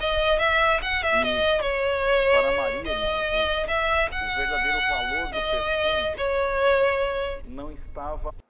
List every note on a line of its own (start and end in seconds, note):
0.00 0.38 D#5
0.38 0.80 E5
0.82 1.03 F#5
1.03 1.23 E5
1.23 1.61 D#5
1.61 2.84 C#5
2.84 3.67 D#5
3.67 4.09 E5
4.12 5.32 F#5
5.32 6.14 D#5
6.17 7.40 C#5